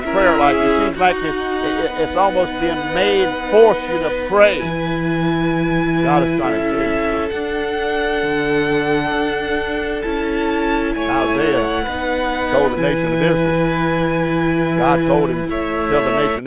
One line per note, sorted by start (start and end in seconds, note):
0.00 0.94 C#4
0.00 0.95 E4
0.00 0.46 A#4
0.00 0.91 E5
0.46 0.91 G#4
0.95 1.86 D#4
0.95 4.58 D#4
0.95 1.86 F#4
0.95 4.58 F#5
1.86 4.59 B3
1.86 6.41 B4
4.58 6.39 E3
4.58 7.30 E4
4.58 6.40 G#5
6.39 7.30 C#4
6.39 10.95 A4
6.39 7.29 E5
7.29 10.03 D4
7.29 8.23 D4
7.29 10.01 F#5
8.23 9.11 D3
9.11 10.02 D4
10.01 10.95 C#4
10.01 11.85 E4
10.01 10.92 A5
10.94 11.86 A3
10.94 11.83 C#5
10.94 11.39 G#5
11.40 12.77 F#5
11.83 12.76 B3
11.83 12.76 D#4
11.83 15.47 B4
12.76 15.49 E3
12.76 16.39 E4
12.76 15.49 G#5
15.49 16.39 A3
15.49 16.39 C#5
15.49 16.39 E5